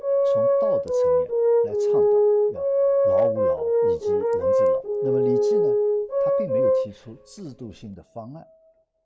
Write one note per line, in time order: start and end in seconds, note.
0.00 0.84 C#5
0.85 1.27 B4
1.29 1.69 A#4
1.69 2.53 G#4
2.54 3.35 C#5
3.35 3.56 C5
3.57 3.99 A#4
4.01 4.20 G#4
4.20 4.40 A#4
4.40 4.82 C5
4.84 6.09 G#4
6.09 6.47 C#5
6.47 6.89 C5